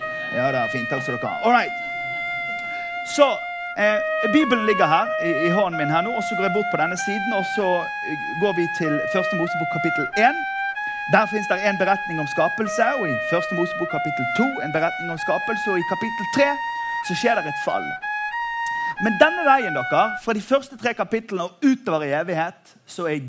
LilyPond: \new Staff \with { instrumentName = "trumpet" } { \time 4/4 \tempo 4 = 95 dis''2 f''2~ | f''2 dis''4 cis''4 | dis''4 f''2 g''4 | gis''2 dis''4 f''4 |
g''4 gis''2. | dis''2 f''4 fis''4 | gis''4 ais''2 gis''4 | fis''8 gis''8 ais''4 gis''4 fis''4 | }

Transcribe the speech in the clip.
Ja da, fint. Takk skal dere ha. All right. Så eh, Bibelen ligger her i, i, hånden min, her nå, og så går jeg bort på denne siden. og Så eh, går vi til 1. Mosebok kapittel 1. Der fins det en beretning om skapelse, og i 1. Mosebok kapittel 2 en beretning om skapelse, og i kapittel 3 så skjer det et fall. Men denne veien, dere, fra de første tre kapitlene og utover i evighet, så er